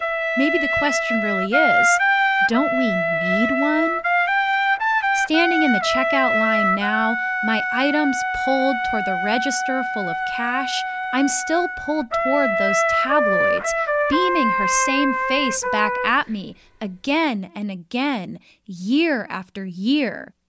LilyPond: \new Staff \with { instrumentName = "trumpet" } { \time 4/4 \tempo 4 = 119 e''2. f''4 | g''4 e''2. | f''8 g''4 a''8 g''8 fis''4 e''8~ | e''4. fis''2~ fis''8~ |
fis''1~ | fis''1 | e''2 d''4 e''8 d''8 | c''2. b'4 | }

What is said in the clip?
Maybe the question really is don't we need one? Standing in the checkout line now, my items pulled toward the register full of cash, I'm still pulled toward those tabloids, beaming her same face back at me again and again, year after year.